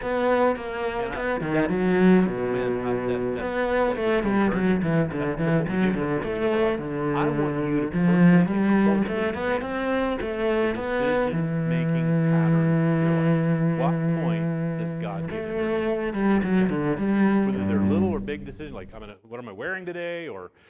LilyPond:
\new Staff \with { instrumentName = "cello" } { \time 4/4 \tempo 4 = 106 b4 ais4 b8 dis8 fis4 | b,2 b4 a8 g8 | fis8 e8 d8 e8 fis8 d8 a4 | d2 f4 g4 |
a8 b8 c'4 a4 b4 | e1~ | e2. a4~ | a8 g8 fis8 d8 g4 g,4 | }